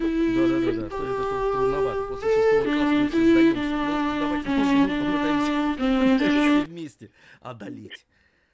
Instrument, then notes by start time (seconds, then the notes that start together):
viola
0.00 E4
0.90 G4
2.22 A4
2.65 D4
3.12 E4
3.54 D4
4.45 C#4
4.88 D4
5.78 C4
6.19 D4